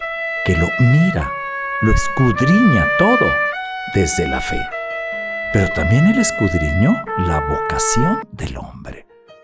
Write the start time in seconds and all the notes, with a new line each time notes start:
0.00 E5
1.19 C#5
2.35 D5
3.52 F#5
4.71 E5
7.06 A4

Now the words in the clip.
que lo mira, lo escudriña todo desde la fe. Pero también él escudriñó la vocación del hombre.